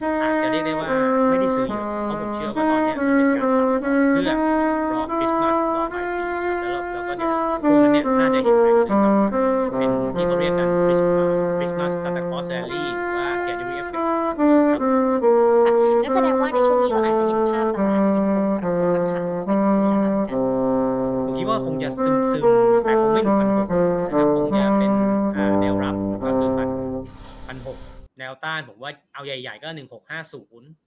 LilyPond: \new Staff \with { instrumentName = "bassoon" } { \time 4/4 \tempo 4 = 71 dis'4 c'4 gis4 dis'8 cis'8 | c'8 cis'8 dis'4 e'4 f'4~ | f'8 e'8 d'8 c'8 ais8 g8 c'8 c8 | f2. f'4~ |
f'8 e'8 d'8 c'8 ais4 c'8 b8 | a4 g4 f4 g4 | c2 c'8 ais8 a8 g8 | f8 d8 g4 g,4 c4 | }